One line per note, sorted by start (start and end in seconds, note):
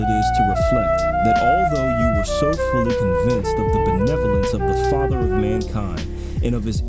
0.00 0.54 F#5
0.54 1.11 E5
1.11 1.68 F5
1.68 2.25 E5
2.26 2.55 D5
2.57 2.84 C5
2.84 3.41 B4
3.43 3.97 A4
3.97 4.55 B4
4.58 5.10 G4
5.10 5.68 F#4